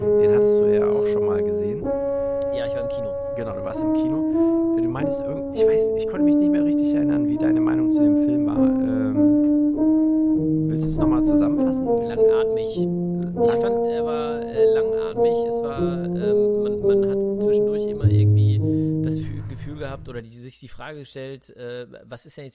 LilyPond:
\new Staff \with { instrumentName = "tuba" } { \time 4/4 \tempo 4 = 100 gis2. cis'4~ | cis'2~ cis'16 dis'4 e'8.~ | e'16 cis'4 a4 d'4.~ d'16~ | d'16 dis'4 d'4 c'4 d'8.~ |
d'16 dis'4 dis4 dis'8 d'8 c'8 ais16~ | ais16 a4 f4 ais4.~ ais16~ | ais16 a4 ais4 f8. gis4 | g4 gis4 gis,4 dis4 | }